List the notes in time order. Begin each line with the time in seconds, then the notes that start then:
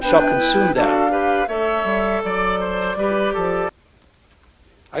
0.00 B3 D4 B4 G5
0.35 E4
0.74 D4 F#4 A4 F5
1.09 G4 B4
1.47 A3 A4 C#5 E5
1.84 G3
2.23 F#3 D5
2.59 C5
2.96 G3 G4 B4
3.34 F3 A4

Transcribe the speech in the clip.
shall consume them I'm